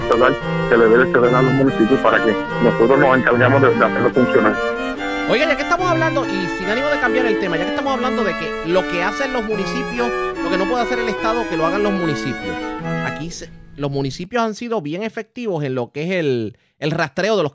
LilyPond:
<<
  \new Staff \with { instrumentName = "violin" } { \time 4/4 \tempo 4 = 145 d''4 c''2 f''4 | dis''4 d''4 c''2 | ais'2 c''4 d''8 dis''8 | f''4 e''8 f''8 g''4 a''4 |
f''4 a'4 d''4 e''4~ | e''4 fis''2 gis''4~ | gis''4 a''4 fis''4 gis''4~ | gis''4 fis''2 e''4 | }
  \new Staff \with { instrumentName = "oboe" } { \time 4/4 ais'2. a'4 | g'4 f'8 ais'4. a'4 | f'4 g'4 f'2 | g'2 c''4 a'4~ |
a'2~ a'8 gis'8 cis''4~ | cis''4 d''2 cis''4 | d''4 cis''4 b'2 | cis''2 b'8 a'8 gis'4 | }
  \new Staff \with { instrumentName = "viola" } { \time 4/4 f'4 g'4 f'2 | ais8 c'8 d'4 g'4 f'8 dis'8 | d'2 c'4 ais8 c'8 | d'4 c'8 d'8 e'2 |
d'4 e'4 d'4 a'4~ | a'2. gis'4 | fis'4 e'4 fis'4 e'4~ | e'2 dis'4 b4 | }
  \new Staff \with { instrumentName = "double bass" } { \time 4/4 ais4 e4 f4 d4 | g8 a8 ais4 e4 f4 | ais,4 g4 a4 ais4 | b4 c'4 c4 cis'4 |
d'4 cis'4 b4 a4~ | a4 d'2 f4 | b4 cis'4 dis'4 e'8 dis'8 | cis'8 b8 a4 b4 e4 | }
>>